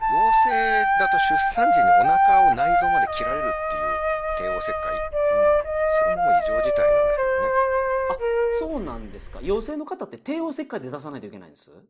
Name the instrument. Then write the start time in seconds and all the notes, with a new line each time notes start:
flute
0.00 A5
0.49 G5
1.55 F5
2.03 G5
2.57 F5
2.81 G5
3.06 D#5
5.11 D5
5.64 D#5
6.16 F5
6.40 D#5
6.66 D5
7.17 C5
8.18 A#4